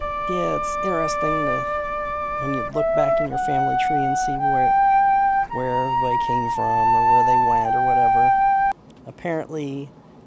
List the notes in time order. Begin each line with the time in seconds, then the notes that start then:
0.00 D5
2.73 E5
3.29 F#5
4.36 G5
5.48 A#5
6.55 A5
7.64 G5